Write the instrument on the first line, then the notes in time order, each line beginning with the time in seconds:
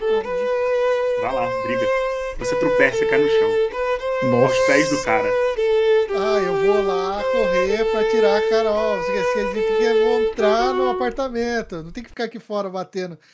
violin
0.00 A4
0.24 B4
1.29 C5
2.40 B4
2.91 A4
3.72 B4
3.99 C5
5.04 B4
5.56 A4
6.08 G4
7.18 C5
7.67 A4
8.76 B4
9.54 A4
10.38 G4
10.59 F#4